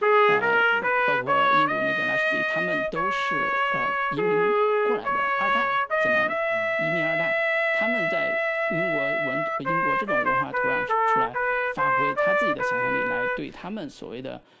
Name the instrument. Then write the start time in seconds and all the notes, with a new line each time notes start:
trumpet
0.01 G#4
0.40 A#4
0.82 B4
1.26 C#5
1.67 D#5
2.94 C#5
4.17 G#4
5.04 C#5
5.90 D#5
6.28 E5
9.64 C5
10.07 D5
10.25 C5
10.52 B4
10.88 A4
11.34 B4
11.77 C5
12.16 D5
12.58 B4